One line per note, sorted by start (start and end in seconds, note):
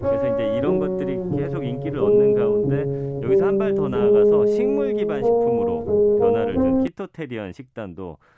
0.02 0.65 C#4
0.65 1.30 F#3
1.30 1.95 C#3
2.00 2.63 G#3
2.63 3.26 C#3
3.26 3.92 G3
3.93 5.21 G#3
5.21 5.86 A#3
5.87 6.20 G#3
6.20 6.52 A#3
6.55 6.87 C4